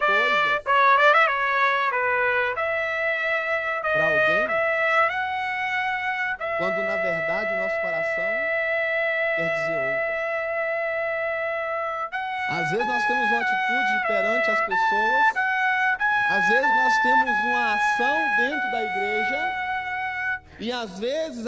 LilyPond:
\new Staff \with { instrumentName = "trumpet" } { \time 4/4 \tempo 4 = 94 d''4 cis''8 d''16 e''16 cis''4 b'4 | e''2 dis''4 e''4 | fis''2 e''2~ | e''1~ |
e''2. fis''4 | gis''4 fis''4 e''4 a''4 | fis''4 gis''4 a''4 gis''4~ | gis''4 fis''2. | }